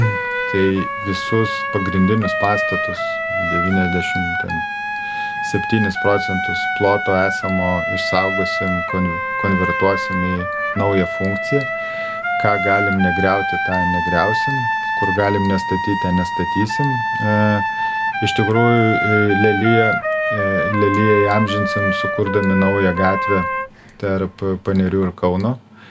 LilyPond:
\new Staff \with { instrumentName = "trumpet" } { \time 4/4 \tempo 4 = 81 b'4 cis''2 dis''4 | e''4 fis''4 gis''2 | fis''2 e''2 | c''2 d''8 e''4.~ |
e''8 f''4 g''4 a''4.~ | a''8 ais''2 a''4.~ | a''8 g''8 f''4 g''8 f''8 dis''8 d''8 | c''4 d''4 b'4 c''4 | }